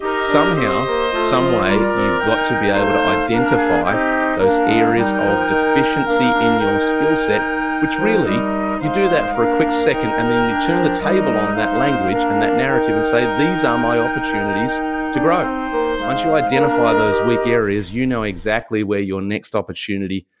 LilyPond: <<
  \new Staff \with { instrumentName = "flute" } { \time 4/4 \tempo 4 = 109 dis''2. d''4 | g''4 f''2 dis''4 | f''4 g''2 f''4 | g''2. dis''4 |
f''2 g''2 | dis''4 f''2 g''4~ | g''1~ | g''4 f''4. dis''4. | }
  \new Staff \with { instrumentName = "oboe" } { \time 4/4 ais'4 c''2 ais'4~ | ais'4 c''4 ais'8 gis'8 g'4 | ais'1~ | ais'1 |
c''4 ais'2.~ | ais'4 c''4 ais'2~ | ais'1 | c''2 ais'2 | }
  \new Staff \with { instrumentName = "clarinet" } { \time 4/4 g'2 f'2 | dis'2 d'4 dis'4 | d'4 dis'2 d'16 dis'16 d'8 | dis'1~ |
dis'4 d'4 dis'4 d'4 | dis'2 d'4 dis'4~ | dis'1~ | dis'2 d'4 g'4 | }
  \new Staff \with { instrumentName = "bassoon" } { \time 4/4 dis'8 d'8 c'8 ais8 a8 f8 g8 c'8 | dis'4 a4 ais4 c'4 | ais8 gis8 g8 f8 dis4 ais4 | dis2~ dis8 f8 g4 |
gis4 ais4 dis4. f8 | g4 gis4 ais4 dis4~ | dis2 dis'4. d'8 | c'8 ais8 gis4 ais4 dis4 | }
>>